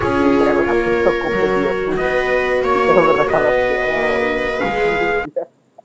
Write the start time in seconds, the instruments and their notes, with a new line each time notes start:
0.00 double bass C#4, viola F4 G#4, trumpet C#5
0.66 double bass A#3, viola A#4
1.32 double bass F#3, viola F#4
1.96 double bass B3, viola B4, trumpet D#5
2.62 double bass A#3, viola C#5, trumpet C#5
3.27 double bass B3, viola B4, trumpet D#5
3.94 double bass A#3
4.59 double bass G#3, viola G#4, trumpet F5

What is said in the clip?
email atau Tokopedia pun kita berharap kayak oh ini, ini dia